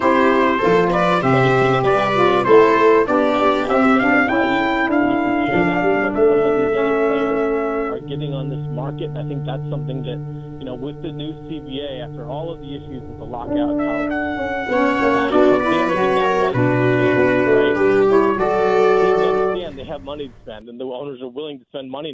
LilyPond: <<
  \new Staff \with { instrumentName = "trumpet" } { \time 4/4 \tempo 4 = 98 c''4. d''8 e''4 d''4 | c''4 d''4 e''8 f''8 g''4 | f''2 e''2~ | e''4 fis''2.~ |
fis''1~ | fis''2~ fis''8 e''8 fis''4~ | fis''4 d''4 cis''4 b'4~ | b'4. cis''8 d''2 | }
  \new Staff \with { instrumentName = "viola" } { \time 4/4 g'4 a'8 b'8 c''4 b'4 | a'4 g'2 a'4~ | a'1~ | a'1~ |
a'1~ | a'1 | cis''4 fis'8 b'4 ais'8 fis'4~ | fis'4 g'4 a'2 | }
  \new Staff \with { instrumentName = "saxophone" } { \time 4/4 e'4 f'4 g'4. f'8 | e'4 d'4 c'8 d'8 e'4~ | e'4 d'2 cis'4~ | cis'4 d'2.~ |
d'1~ | d'1 | cis'4 d'8 e'8 fis'4 d'4~ | d'4. e'8 fis'2 | }
  \new Staff \with { instrumentName = "tuba" } { \time 4/4 c'4 f4 c4 g4 | a4 b4 c'4 cis'4 | d'4 f8 g8 a2~ | a4 d2.~ |
d1~ | d2 d'4. cis'8 | b8 ais8 b4 fis4 b,4 | b8 a8 g4 fis2 | }
>>